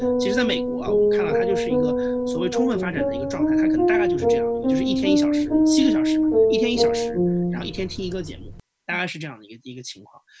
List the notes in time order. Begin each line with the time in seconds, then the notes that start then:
0.00 B3
0.86 G#3
1.29 A#3
1.69 B3
2.52 A#3
2.73 F#3
2.96 C#4
3.38 D#4
3.77 F4
4.21 A#3
4.63 C4
5.04 D4
5.50 D#4
6.31 A3
6.76 A#3
7.14 F3